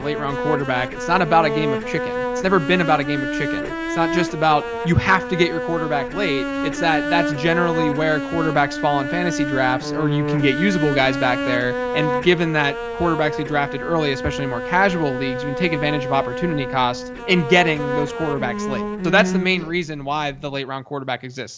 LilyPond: \new Staff \with { instrumentName = "cello" } { \time 4/4 \tempo 4 = 98 a8 b8 c'8 b8 a4 b4 | cis'4 d'4 e'4 ais4 | b2 cis'4 d'4 | b4 cis'4 d'2 |
d4 d'4 cis'4 b4 | ais2 b2~ | b1 | ais4 b8 ais8 gis4 fis4 | }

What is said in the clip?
late round quarterback, it's not about a game of chicken. It's never been about a game of chicken. It's not just about you have to get your quarterback late. It's that that's generally where quarterbacks fall in fantasy drafts or you can get usable guys back there. And given that quarterbacks get drafted early, especially in more casual leagues, you can take advantage of opportunity cost in getting those quarterbacks late. So that's the main reason why the late round quarterback exists.